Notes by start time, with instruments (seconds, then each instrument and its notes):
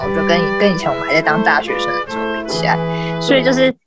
0.00 double bass G3, horn G4, saxophone B4, oboe D5
0.78 double bass G#3, horn E4, oboe E5
1.22 double bass A3, saxophone A4, oboe C5
1.64 double bass G#3, horn F4, saxophone B4, oboe D5
2.06 double bass A3, horn E4, saxophone A4, oboe C5
2.44 saxophone G#4, oboe B4
2.52 double bass E3